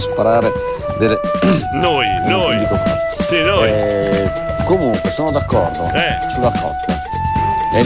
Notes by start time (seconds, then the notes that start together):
0.00 B4
0.81 D5
1.59 F#5
2.37 E5
3.16 D5
3.55 E5
5.50 F#5
7.06 A5